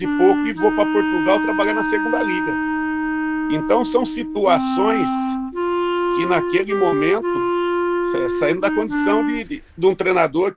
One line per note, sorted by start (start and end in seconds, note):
0.00 0.53 D4
0.53 4.42 D#4
4.43 5.52 C4
5.52 6.63 F4
6.66 7.19 G4
7.19 8.57 F4
8.57 8.85 D#4
8.86 9.41 D4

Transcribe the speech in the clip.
e pouco e vou para Portugal trabalhar na segunda liga. Então, são situações que, naquele momento, é, saindo da condição de, de, de um treinador